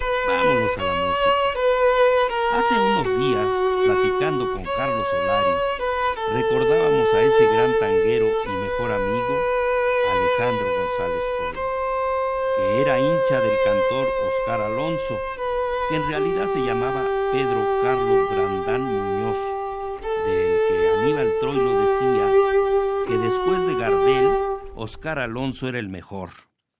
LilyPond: \new Staff \with { instrumentName = "violin" } { \time 4/4 \tempo 4 = 78 b'4 cis''4 b'4 ais'4 | fis'2 cis''4. b'8 | a'2. b'4~ | b'2. c''4~ |
c''1 | b'4 g'2.~ | g'2 a'2 | g'2 fis'4 g'4 | }